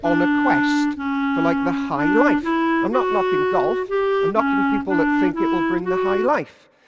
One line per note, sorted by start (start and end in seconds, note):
0.02 0.95 D4
0.95 1.92 C#4
1.94 2.41 D4
2.41 2.89 E4
2.89 3.86 F#4
3.87 4.34 G4
4.34 4.83 C#4
4.87 5.32 D4
5.32 5.81 E4
5.82 6.28 F#4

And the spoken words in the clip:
on a quest for like the high life. I'm not knocking golf, I'm knocking people that think it will bring the high life.